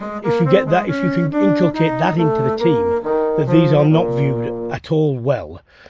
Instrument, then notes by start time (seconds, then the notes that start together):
bassoon
0.00 G#3
0.23 A#3
0.45 C4
0.66 G#3
0.86 C#4
1.31 D4
1.73 D#4
2.16 A3
2.58 A#3
3.03 D#3
3.45 F3
3.88 A#2